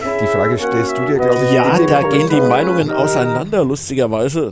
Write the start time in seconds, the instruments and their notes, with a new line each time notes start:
0.00 tuba C#4, trombone E4, horn G#4, trumpet E5
0.57 tuba A#3, trombone C#4, horn F#4, trumpet F#5
0.88 trumpet E5
1.17 trombone B3, tuba B3, trumpet D#5
1.75 tuba F3, horn G#4, trumpet C#5
1.99 tuba G3, trombone A#3, horn A#4
2.28 tuba G#3, trombone B3, horn D#4, trumpet B4
2.58 trombone C#4, horn F4
2.83 tuba D#3, trombone D#4, horn G4, trumpet A#4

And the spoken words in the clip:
Die Frage stellst du dir, glaube ich, Ja, in dem da Kommentar. gehen die Meinungen auseinander, lustigerweise.